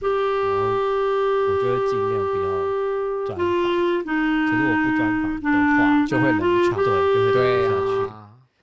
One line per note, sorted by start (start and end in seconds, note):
0.01 3.36 G4
3.36 4.03 F4
4.04 5.39 D#4
5.41 6.08 D4
6.08 6.40 D#4
6.40 6.73 F4
6.74 8.09 G4